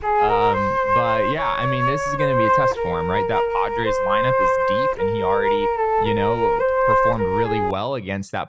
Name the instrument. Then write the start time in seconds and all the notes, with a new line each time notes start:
flute
0.02 G#4
0.28 A#4
0.53 C5
1.36 C#5
2.18 C5
2.75 A#4
3.84 C5
4.97 A#4
5.77 A4
6.05 A#4
6.59 C5
7.17 A#4
7.44 G#4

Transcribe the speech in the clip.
Um, but yeah, I mean, this is going to be a test for him, right? That Padres lineup is deep, and he already, you know, performed really well against that